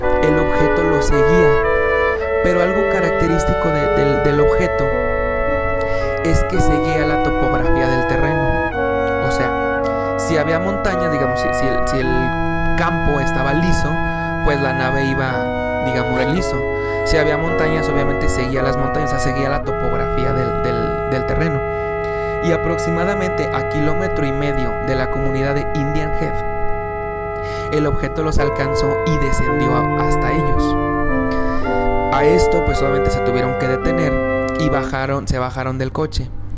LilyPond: <<
  \new Staff \with { instrumentName = "trumpet" } { \time 4/4 \tempo 4 = 55 b'4 cis''8 d''8 e''4 fis''4 | e''2 fis''4 gis''4 | fis''4 e''4 dis''4 gis''4~ | gis''2 fis''4 e''4~ |
e''4 dis''4 e''2~ | e''1~ | e''2 c''2 | d''4 f''2 e''4 | }
  \new Staff \with { instrumentName = "horn" } { \time 4/4 fis'8 gis'8 a'8 b'8 cis''4 d''4 | cis''2 b'2 | cis''2 b'2~ | b'2~ b'8 a'8 gis'4 |
fis'4 b'2.~ | b'1~ | b'2 a'2~ | a'4 g'8 a'8 b'4 c''4 | }
  \new Staff \with { instrumentName = "trombone" } { \time 4/4 d'4 e'4 a'2~ | a'4. gis'8 fis'4 e'8 dis'8 | cis'2 fis'4 e'4~ | e'2 dis'4 e'4 |
cis'4 fis'4 gis'2~ | gis'1~ | gis'2 e'4 f'4~ | f'8 e'8 d'4 g'2 | }
  \new Staff \with { instrumentName = "tuba" } { \time 4/4 b4 a4. g8 fis8 gis8 | a8 b8 cis'4 dis'4 e'4 | ais2 b4 e4~ | e2 b4 cis'4 |
ais4 b4 e2~ | e1~ | e2 a4 d4 | d'8 c'8 b8 a8 g4 c'4 | }
>>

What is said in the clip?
el objeto lo seguía, pero algo característico del, objeto es que seguía la topografía del terreno. O sea, si había montañas, digamos, si, el, campo estaba liso, pues la nave iba, digamos, liso. Si había montañas, obviamente seguía las montañas, o sea, seguía la topografía del, del terreno. y aproximadamente a kilómetro y medio de la comunidad de Indian Head, el objeto los alcanzó y descendió hasta ellos. A esto pues solamente se tuvieron que detener y bajaron, se bajaron del coche,